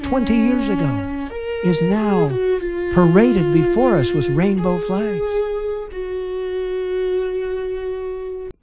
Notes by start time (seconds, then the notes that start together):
0.00 C#4
1.30 A#4
1.97 G#4
2.29 F#4
2.60 F4
4.58 G#4
5.91 F#4